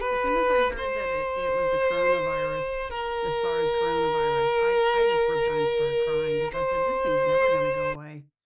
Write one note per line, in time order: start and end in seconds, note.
0.00 0.72 B4
0.77 2.90 C5
2.90 6.51 A#4
6.52 7.96 C5